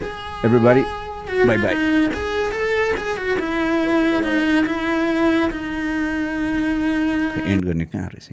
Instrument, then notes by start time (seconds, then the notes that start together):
cello
0.02 G#4
1.27 F#4
1.49 F4
1.68 D#4
2.13 G#4
2.52 A4
2.97 G#4
3.17 F#4
3.39 E4
4.23 D#4
4.66 E4
5.50 D#4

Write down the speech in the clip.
Everybody bye bye okay bye खै एन्ड गर्ने कहाँ रहेछ?